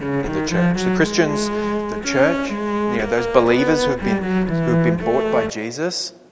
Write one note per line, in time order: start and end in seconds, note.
0.00 0.25 C#3
0.26 0.51 D#3
0.51 0.75 F3
0.75 1.00 F#3
1.02 2.02 G#3
2.03 2.49 C#4
2.49 2.99 G#3
3.02 3.47 A#3
3.47 3.97 B3
4.01 4.22 G3
4.22 4.47 F#3
4.48 4.98 E3
5.00 5.50 A3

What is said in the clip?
in the church. The Christians, the church, you know, those believers who've been, who have been bought by Jesus